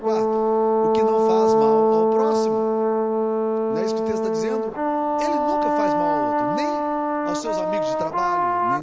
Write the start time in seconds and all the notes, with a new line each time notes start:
0.00 A3
4.75 D4
7.43 D#4
8.12 F4